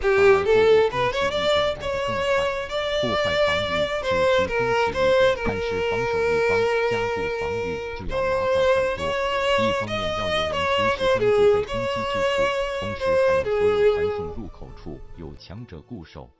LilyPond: \new Staff \with { instrumentName = "violin" } { \time 4/4 \tempo 4 = 134 g'4 a'4 b'8 cis''8 d''4 | cis''2 d''2~ | d''4 c''4 ais'4 c''4 | ais'1~ |
ais'2 c''2 | cis''2 dis''4. cis''8~ | cis''8 c''8 gis'4 cis''2~ | cis''4 c''4 gis'2 | }